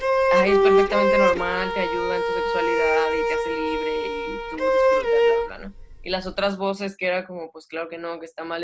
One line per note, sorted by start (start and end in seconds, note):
0.00 0.46 C5
0.46 0.90 G4
0.90 1.36 C5
1.37 4.57 A#4
4.58 5.03 C5
5.03 5.48 A#4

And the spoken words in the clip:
ay, es perfectamente normal, te ayuda en tu sexualidad y te hace libre y tú disfrutas, bla, bla, bla, ¿no? Y las otras voces que era como, pues claro que no, que está mal.